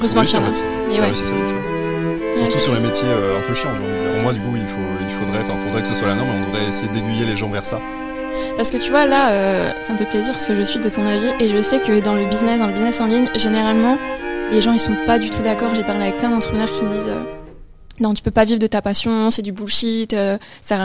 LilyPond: <<
  \new Staff \with { instrumentName = "violin" } { \time 4/4 \tempo 4 = 110 a'2 b'2 | c''4 d''4 e''4 fis''4 | g''1~ | g''1 |
gis''4 g''2. | gis''4 g''4 f''2 | g''4 gis''2 g''4 | f''2 dis''2 | }
  \new Staff \with { instrumentName = "violin" } { \time 4/4 e'4. fis'8 g'4 gis'4 | a'4 g'2 a'4 | b'1~ | b'2 c''2 |
ais'1 | c''4 g'4 c''4 ais'4~ | ais'4 c''4 ais'2 | c''4 ais'2. | }
  \new Staff \with { instrumentName = "viola" } { \time 4/4 c'2 d'4 e'4~ | e'4 d'4 c'2 | d'1~ | d'2 dis'2 |
f'4 dis'2.~ | dis'2. d'4 | dis'2 f'4 dis'4~ | dis'4 d'4 g'2 | }
  \new Staff \with { instrumentName = "cello" } { \time 4/4 a,4 a4 g4 e4 | a4 b4 c'4 a4 | g1~ | g2 c'2 |
d'4 dis'2 d'4 | c'4 ais4 gis4 ais4 | dis'8 d'8 c'4 d'4 dis'4 | gis4 ais4 dis2 | }
>>